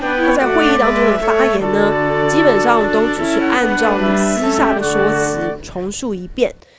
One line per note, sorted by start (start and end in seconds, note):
0.00 0.40 B3
0.00 0.17 D4
0.00 0.22 B4
0.00 0.37 G5
0.17 0.37 E4
0.17 0.38 C#5
0.37 0.79 A3
0.37 0.60 F#4
0.37 1.18 D5
0.37 0.77 F#5
0.60 0.80 D4
0.79 1.19 G#3
0.79 1.20 B4
0.79 1.59 E5
1.20 1.60 A3
1.20 1.60 A4
1.20 1.61 C#5
1.59 2.80 D3
1.59 3.19 F#4
1.59 3.59 A4
1.59 3.19 D5
2.80 3.19 D4
3.19 3.59 C#4
3.19 3.59 E4
3.19 3.39 E5
3.39 3.99 F#5
3.59 3.80 B3
3.59 4.39 D4
3.59 4.39 B4
3.80 3.96 A3
3.96 4.36 G3
3.96 4.78 E5
4.40 4.79 A3
4.40 4.77 C#4
4.40 4.60 A4
4.60 4.80 G4
4.77 5.59 D3
4.77 5.57 A3
4.77 5.60 F#4
4.77 5.58 D5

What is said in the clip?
他在会议当中的发言呢，基本上都只是按照你私下的说辞重述一遍。